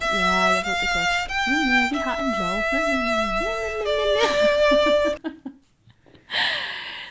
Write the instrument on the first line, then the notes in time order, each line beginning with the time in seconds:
violin
0.00 E5
0.63 F5
1.28 G5
1.93 E5
3.85 D5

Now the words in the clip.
Ja, jeg ved det godt. Nå, nå, Vi har en lov. Nå, nå, nå, nå.